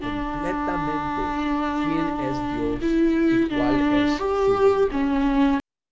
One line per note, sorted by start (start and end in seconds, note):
0.00 2.79 D4
2.81 3.49 E4
3.49 4.18 D4
4.18 4.88 G4
4.91 5.60 C#4